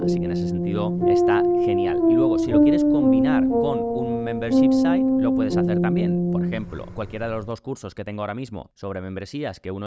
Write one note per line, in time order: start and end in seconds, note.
0.00 1.00 F3
1.01 1.98 F4
1.98 2.48 E4
2.50 3.00 D4
3.00 3.50 C4
3.50 4.50 A#3
4.50 5.50 C4
5.50 6.50 F3